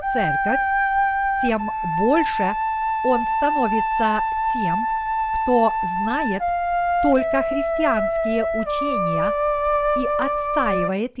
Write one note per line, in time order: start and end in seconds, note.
0.00 1.50 G5
1.57 6.39 A5
6.39 7.14 F5
7.15 8.65 E5
8.65 10.90 D5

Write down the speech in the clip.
церковь, тем больше он становится тем, кто знает только христианские учения и отстаивает